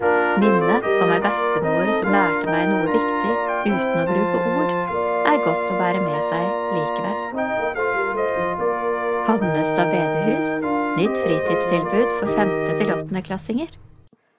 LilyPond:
<<
  \new Staff \with { instrumentName = "trumpet" } { \time 4/4 \tempo 4 = 147 ais'4 c''8 d''8 dis''4 d''4 | dis''4 f''4 g''4 ais''4~ | ais''8 g''4. a''2 | f''2. ais''4~ |
ais''2 g''4 f''4 | dis''4 d''2 g''4~ | g''2 f''4 dis''4~ | dis''4 d''4 dis''2 | }
  \new Staff \with { instrumentName = "horn" } { \time 4/4 f'2 ais'2~ | ais'8 a'8 ais'2. | d''4 c''2. | d''1~ |
d''2 dis''4 c''8 ais'8 | c''4 ais'2.~ | ais'2. c''4~ | c''4 ais'2. | }
  \new Staff \with { instrumentName = "trombone" } { \time 4/4 d'4 c'4 g'4 f'4 | dis'4 f'4 dis'4 f'4~ | f'4 e'4 f'2~ | f'1~ |
f'2 dis'4 f'4~ | f'2. dis'4~ | dis'2 f'4 g'4 | f'2 g'2 | }
  \new Staff \with { instrumentName = "tuba" } { \time 4/4 ais4 a4 g4 ais4 | c'4 d'4 dis'4 d'4 | ais4 c'4 f2 | ais1~ |
ais2 c'8 ais8 a8 g8 | a8 f8 ais2 dis4~ | dis4 dis'4 d'4 c'8 ais8 | gis8 f8 ais4 dis2 | }
>>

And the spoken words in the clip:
Minnet om ei bestemor som lærte meg noe viktig uten å bruke ord, er godt å bære med seg likevel. Hannestad bedehus, nytt fritidstilbud for femte til åttendeklassinger.